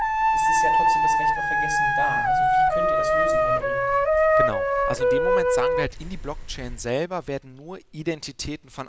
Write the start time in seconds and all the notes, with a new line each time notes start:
0.00 A5
1.35 G#5
2.25 F#5
2.69 D#5
3.61 C#5
4.05 D#5
4.51 C#5
4.98 B4